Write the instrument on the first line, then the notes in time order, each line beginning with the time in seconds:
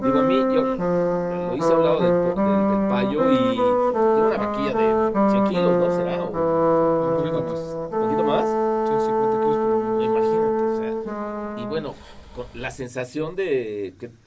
bassoon
0.00 C4
0.77 F3
1.58 E3
1.98 F3
2.35 G3
3.17 C4
3.55 B3
3.92 A3
4.36 G#3
4.72 A3
5.13 G3
5.52 F3
6.32 E3
7.90 A3
11.05 G#3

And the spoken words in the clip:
Digo, a mí, yo lo hice a un lado del, po- del, del payo y lleva una vaquilla de 100 kilos, ¿no? ¿Será? O, No, un poquito cuánto. más. ¿Poquito más? 150 kilos por lo menos. No, imagínate, o sea, y bueno, con la sensación de que